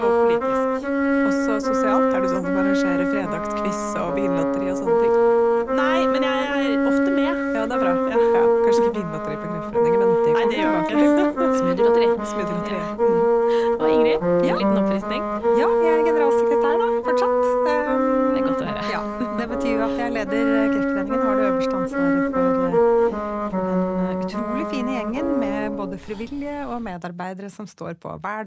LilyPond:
\new Staff \with { instrumentName = "bassoon" } { \time 4/4 \tempo 4 = 74 ais8 c'8 cis'4 c'4 cis'4 | gis4 cis4 ais4 c'4 | cis'4. c'8 ais4 gis4 | ais4 dis'8 d'8 c'8 ais8 gis4 |
ais4 dis8 f8 g8 gis8 ais4~ | ais4 b4 c'4 gis4 | cis4 cis'4 c'4 cis'8 c'8 | ais8 gis8 fis4 gis4 cis4 | }